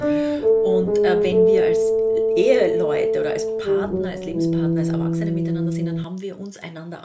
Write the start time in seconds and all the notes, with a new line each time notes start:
0.00 D4
0.41 A3
0.86 G#3
1.30 A3
3.65 G3
3.90 F#3
4.32 E3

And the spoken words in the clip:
Mhm. Und äh, wenn wir als Eheleute oder als Partner, als Lebenspartner, als Erwachsene miteinander sind, dann haben wir uns einander